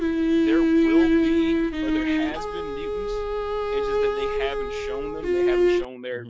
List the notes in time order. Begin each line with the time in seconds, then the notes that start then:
0.00 E4
1.72 D#4
2.35 G#4
5.23 F4